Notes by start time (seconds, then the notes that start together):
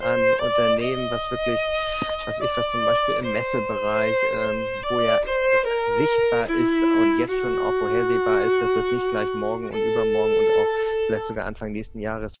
0.00 C5
0.39 D5
0.80 D#5
2.40 D5
3.23 C5
4.83 D5
5.26 C5
5.64 A#4
6.48 E4
7.28 F#4
9.72 A4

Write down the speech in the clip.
einem Unternehmen, was wirklich, was ich, was zum Beispiel im Messebereich, ähm, wo ja sichtbar ist und jetzt schon auch vorhersehbar ist, dass das nicht gleich morgen und übermorgen und auch vielleicht sogar Anfang nächsten Jahres